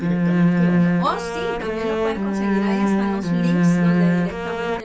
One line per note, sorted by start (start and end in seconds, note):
0.00 1.06 F3
1.06 1.60 A#3
1.62 2.15 A3
2.15 3.22 G3
3.22 4.29 F3
4.29 4.80 A#3